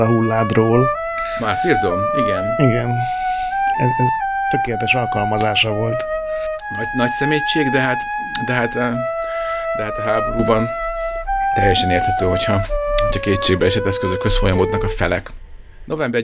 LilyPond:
\new Staff \with { instrumentName = "flute" } { \time 4/4 \tempo 4 = 128 cis''4. d''8 e''4 fis''4 | d''4 e''4 fis''4. g''8 | a''4 g''4 fis''2 | dis''2 gis''2~ |
gis''2. e''4~ | e''4 dis''4 e''2 | g''4 fis''4 e''4 d''4 | cis''4 b'2 a'4 | }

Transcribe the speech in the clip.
a hulládról. Már tírdom, igen. Igen. Ez, ez tökéletes alkalmazása volt. Nagy, nagy szemétség, de hát, de hát, de hát a háborúban teljesen érthető, hogyha, hogyha kétségbe esett eszközökhöz folyamodnak a felek. November